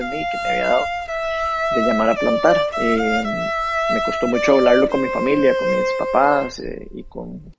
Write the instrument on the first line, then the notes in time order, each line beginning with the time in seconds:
violin
0.00 F5
1.07 E5
2.16 D5
2.72 E5
2.98 F5
3.24 E5
4.33 D5
4.90 C5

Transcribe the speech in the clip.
en mí, que me había dado de llamar a plantar. Eh, me costó mucho hablarlo con mi familia, con mis papás eh, y con